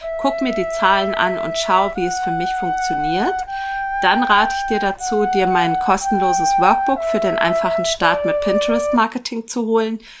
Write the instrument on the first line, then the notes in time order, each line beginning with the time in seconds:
flute
0.00 E5
1.94 F#5
3.45 G5
4.98 F#5
5.99 G5
6.95 E5
8.00 D5